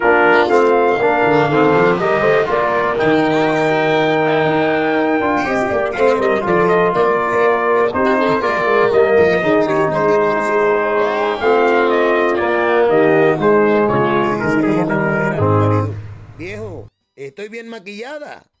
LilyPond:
<<
  \new Staff \with { instrumentName = "trumpet" } { \time 4/4 \tempo 4 = 121 ais'4 f''2. | dis''4 d''4 g''2~ | g''1 | f''8 dis''8 d''8 dis''8 d''2 |
c''4 d''4 dis''4. cis''8 | c''2. f''4 | dis''4 d''4 dis''4 c''4 | cis''4 ais'8 gis'8 ais'4 gis'4 | }
  \new Staff \with { instrumentName = "horn" } { \time 4/4 f'2 ais'4 a'4 | ais'8 c''8 ais'2.~ | ais'2. dis''8 d''8 | c''8 ais'8 a'4 ais'2 |
g'8 a'8 ais'2 gis'8 g'8 | gis'2. f'4~ | f'2 g'4 dis'4 | f'4 dis'2. | }
  \new Staff \with { instrumentName = "trombone" } { \time 4/4 d'4 c'4 d'4 c'4 | g'4 f'4 dis'2~ | dis'2~ dis'8 f'8 g'4 | c'4 f'2. |
dis'4 f'4 ais4 dis'4~ | dis'2. c'4~ | c'4 ais2 gis4~ | gis4. g16 f16 g4 c'4 | }
  \new Staff \with { instrumentName = "tuba" } { \time 4/4 ais4 a4 ais8 d8 dis8 f8 | g8 a8 ais4 dis2~ | dis4 dis'4. d'8 c'8 ais8 | a8 g8 f4 ais2 |
c'4 ais8 gis8 g8 f8 dis4 | gis2. a4~ | a4 ais4 dis4 gis4 | cis4 dis2 gis,4 | }
>>